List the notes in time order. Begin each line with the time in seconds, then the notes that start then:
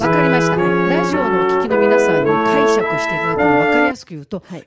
0.00 E3 E4 G#4 B4
0.55 F3 C#4 C#5
1.11 F#3 F#4 A4
1.68 G#3 B3 E4 B4
2.22 A3 C#5
2.79 E4 A4 E5
3.36 D4 F5